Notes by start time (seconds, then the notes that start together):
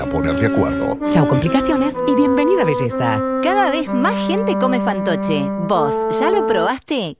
0.00 C#4
0.99 D4
1.44 C4
1.93 B3
2.88 C4
3.85 G3
5.72 A3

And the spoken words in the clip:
a poner de acuerdo. Chau complicaciones y bienvenida belleza. Cada vez más gente come fantoche. ¿Vos ya lo probaste?